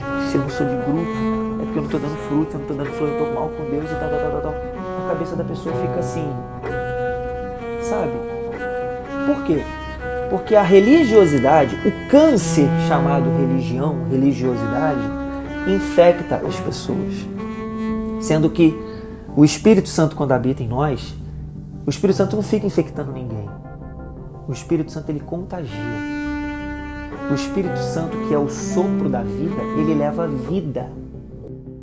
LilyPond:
\new Staff \with { instrumentName = "double bass" } { \time 4/4 \tempo 4 = 63 cis'8 b8 a4 gis4 ais4 | b4 fis4 b,4 b4 | ais4 b8 cis'8 dis'8 b8 e'4~ | e'4 e2~ e16 cis'8.~ |
cis'16 d'4 fis8 g8 a4.~ a16~ | a16 d2.~ d8.~ | d2. d'4~ | d'8 cis'8 b8 a8 g4 a4 | }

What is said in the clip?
se eu não sou de grupo é porque eu não estou dando fruto, eu não estou dando fruto, eu estou mal com Deus e tal, tal, tal, tal, tal. A cabeça da pessoa fica assim, sabe? Por quê? Porque a religiosidade, o câncer chamado religião, religiosidade, infecta as pessoas. Sendo que o Espírito Santo, quando habita em nós, o Espírito Santo não fica infectando ninguém. O Espírito Santo ele contagia. O Espírito Santo, que é o sopro da vida, ele leva vida.